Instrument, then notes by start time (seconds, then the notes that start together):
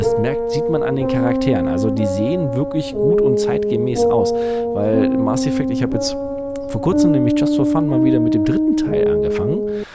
tuba
0.00 A#3
0.99 C4
1.96 C#4
2.92 G#3
3.94 A#3
4.92 C4
5.92 C#4
6.90 D4
7.87 D#4
8.87 G#3